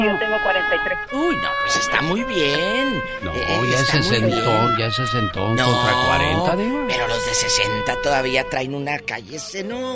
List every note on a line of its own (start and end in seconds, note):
0.00 1.07 G#4
1.08 2.15 C#5
2.17 3.20 C5
3.20 4.28 C#5
4.30 4.80 E5
4.80 5.33 D#5
5.35 6.42 C#5
6.43 8.57 B4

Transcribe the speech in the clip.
Y yo tengo 43. Uy, no, pues está muy bien. No, Eh, ya está ese muy sesentón, ya ese sesentón No, contra 40, Diva. Pero los de 60 todavía traen una calle, ¿no?